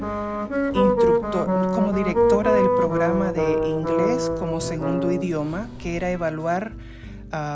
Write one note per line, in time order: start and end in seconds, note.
0.00 0.48 G#3
0.48 0.72 C#4
0.73 0.95 B3
0.95 1.19 A#3
1.21 1.45 G#3
1.45 1.90 F#3
1.90 2.13 G#3
2.13 2.37 A#3
2.42 2.88 B3
2.88 3.34 E3
3.34 3.81 D#3
3.81 4.77 E3
4.78 5.26 C#3